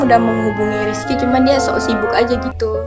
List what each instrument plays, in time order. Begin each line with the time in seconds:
0.00 bassoon F3, clarinet F4, oboe G#4, flute C#5
0.52 bassoon G#3, clarinet C4, flute D#5
1.02 clarinet C#4, bassoon C#4, flute F5
1.53 bassoon A3, clarinet C4, oboe F4
1.79 flute D#5
2.02 bassoon A#3, clarinet A#3, flute C#5
2.27 bassoon G#3, clarinet C4, flute C5